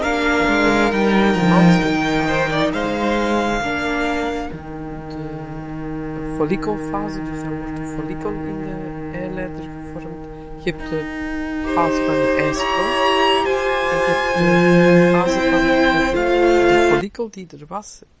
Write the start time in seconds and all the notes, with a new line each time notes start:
0.00 A#3 D4 A#4 F5
0.47 G#3
0.90 G3 D#4 G5
1.34 F3
1.82 D#3
2.27 C5
2.50 D5
2.73 G#3 C5 F5
3.60 A#3 D4 A#4
4.50 D#3 D#4 G5
10.79 D#4
11.64 G4 C5
12.54 E4 C#5 A#5
13.44 F4 C5 G#5
14.35 F3 F4
15.24 C4 E4 G5
16.12 A3 F4 F5